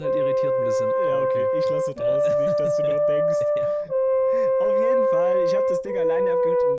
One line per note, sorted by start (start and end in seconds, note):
0.00 1.94 C5
1.96 3.89 D5
3.89 5.82 C5
5.85 6.78 B4